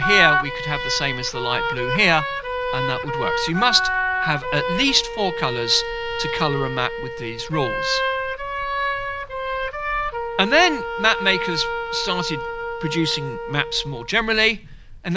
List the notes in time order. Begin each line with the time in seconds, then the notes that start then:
0.00 F#4
0.43 B4
1.33 A#4
1.76 B4
1.98 C#5
2.42 B4
3.06 A#4
3.53 F#4
4.41 B4
4.85 A#4
7.52 C5
8.37 C#5
9.29 C5
9.71 D5
10.12 A#4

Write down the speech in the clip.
here, we could have the same as the light blue here, and that would work. So you must have at least four colours to colour a map with these rules. And then map makers started producing maps more generally, and